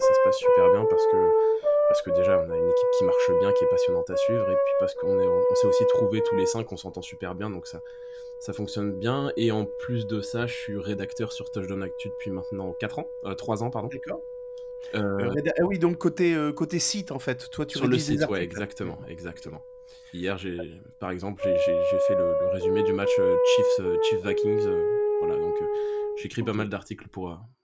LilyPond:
\new Staff \with { instrumentName = "horn" } { \time 4/4 \tempo 4 = 73 c''8 b'8 a'4 d''8 cis''8 b'4~ | b'4 cis''4 b'4. ais'8 | b'1~ | b'1~ |
b'1~ | b'1~ | b'2 cis''4. a'8 | b'4 a'8 gis'2~ gis'8 | }